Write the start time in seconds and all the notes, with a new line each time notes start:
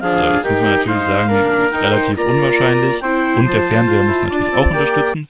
0.00 F3 D4 G#4 F5
0.42 D#3 D#4 G4 G5
0.86 G#3 C5 F5
1.28 A#3 D4 A#4
1.71 D#3 D#4 G5
1.92 C5
2.15 A#3 F4 D5 A#5
3.00 C4 E4 C5 G5
3.42 F3 F4 A5
3.85 F4
4.06 E4
4.29 D4 D5
4.51 C4
4.72 A#3 G4 G5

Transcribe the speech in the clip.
So, jetzt muss man natürlich sagen, ist relativ unwahrscheinlich und der Fernseher muss natürlich auch unterstützen.